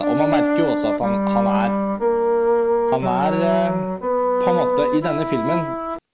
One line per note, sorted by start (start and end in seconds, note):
0.00 1.00 D4
1.01 1.99 G3
1.99 2.99 A#3
3.00 4.00 F#3
4.00 5.00 B3
5.00 5.99 E4